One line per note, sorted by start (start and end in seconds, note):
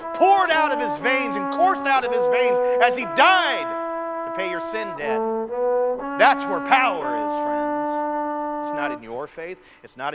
0.00 0.50 E4
0.53 0.99 D4
0.99 1.99 C#4
2.02 3.00 B3
3.00 5.00 E4
5.01 5.48 A3
5.48 5.98 B3
6.00 7.00 C#4
7.01 9.01 D4